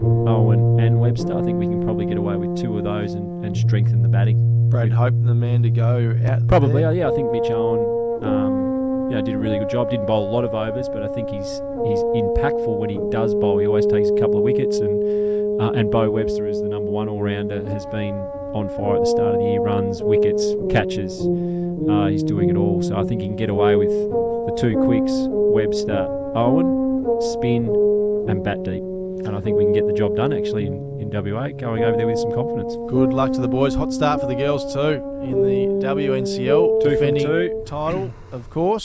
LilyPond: \new Staff \with { instrumentName = "tuba" } { \time 4/4 \tempo 4 = 51 ais,4 f2 ais,4~ | ais,2 ais4 c'4 | cis'2 ais4 gis4~ | gis2. cis'4 |
ais4 gis8 fis8 f8 dis8 f8 fis8 | gis8 ais8 c'8 gis8 cis'8 c'8 ais8 gis8 | fis4 gis4 cis4 ais4 | c'4 cis'4 g4 a4 | }